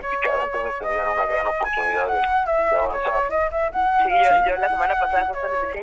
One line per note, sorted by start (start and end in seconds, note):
0.01 0.82 C#5
0.82 1.63 D#5
1.63 2.05 G#5
2.07 2.46 F#5
2.46 2.87 E5
2.92 3.30 C#5
3.30 3.50 D#5
3.51 3.71 E5
3.72 4.09 F#5
4.09 4.50 F5
4.54 5.33 F#5
5.33 5.74 C#5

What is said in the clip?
en picada, entonces tendrían una gran oportunidad de avanzar. Sí, yo, yo la semana pasada justo les decía,